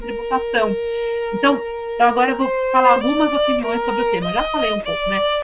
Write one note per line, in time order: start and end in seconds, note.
0.00 2.41 A#4
2.41 3.00 C5
3.00 3.61 D5
3.63 4.21 A#4
4.21 4.82 D#5
4.85 5.42 D5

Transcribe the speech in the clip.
tributação. Então, então, agora eu vou falar algumas opiniões sobre o tema. Já falei um pouco, né?